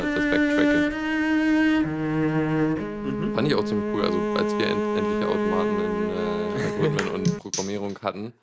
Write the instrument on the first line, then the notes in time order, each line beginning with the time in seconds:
cello
0.00 D4
0.91 D#4
1.84 D#3
2.79 G#3